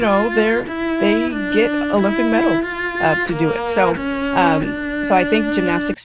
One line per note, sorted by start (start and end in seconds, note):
0.00 0.65 F4
0.67 1.31 E4
1.31 1.97 D4
1.98 2.63 E4
2.63 3.28 F4
3.29 3.95 A#3
3.96 4.62 C#4
4.63 5.94 D4